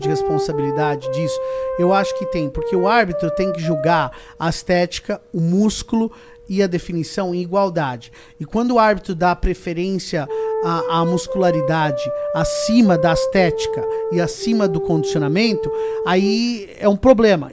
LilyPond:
\new Staff \with { instrumentName = "horn" } { \time 4/4 \tempo 4 = 117 g'4 a'4 c''2~ | c''4 ais'4 d''4 dis''4 | ais'1~ | ais'1~ |
ais'1 | a'4 b'4 c''4 d''4~ | d''4 c''4 a'2 | g'2 a'4. g'8 | }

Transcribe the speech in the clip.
de responsabilidade disso. Eu acho que tem, porque o árbitro tem que julgar a estética, o músculo e a definição em igualdade. E quando o árbitro dá preferência à, à muscularidade acima da estética e acima do condicionamento, aí é um problema.